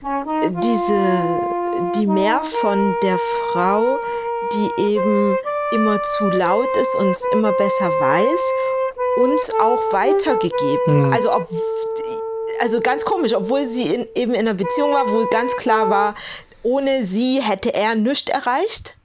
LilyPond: \new Staff \with { instrumentName = "saxophone" } { \time 4/4 \tempo 4 = 119 cis'8 dis'8 f'2. | dis'4 ais'2.~ | ais'4.~ ais'16 c''4 d''4~ d''16~ | d''8. c''4. b'8 c''4~ c''16~ |
c''4.~ c''16 b'4 a'4 g'16~ | g'16 a'8 b'2 a'4~ a'16~ | a'1~ | a'4 b'2 a'4 | }